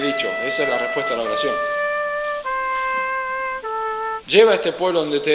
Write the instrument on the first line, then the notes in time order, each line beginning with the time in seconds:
trumpet
0.00 E5
1.24 D5
2.44 C5
3.63 A4